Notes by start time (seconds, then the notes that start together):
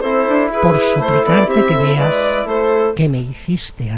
0.00 C4 E4 A4 C5
0.27 D4
0.50 E4 G#4 B4
0.99 A3 A4 C5
1.24 B3 D5
1.46 C4 G4 E5
1.72 A4
1.97 G#3 B4 D5
2.45 A3 A4 C5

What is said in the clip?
por suplicarte que veas que me hiciste a